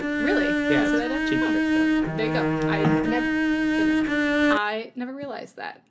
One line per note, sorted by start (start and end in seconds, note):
0.00 1.02 D4
1.02 2.03 D#4
2.06 3.04 D#3
3.04 4.06 D#4
4.07 4.57 D4